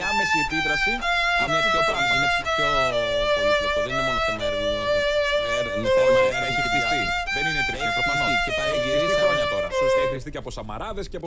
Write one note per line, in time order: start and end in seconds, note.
0.00 0.48 A5
0.50 0.98 G5
1.01 1.47 F5
1.47 1.94 E5
1.94 2.42 F5
2.45 2.91 E5
2.91 3.88 D5
3.88 4.37 E5
4.39 5.83 D5
5.83 6.31 C5
6.31 7.26 F5
7.26 7.74 G5
7.79 8.49 F5
8.49 8.73 D#5
8.73 9.69 D5
9.70 10.18 C5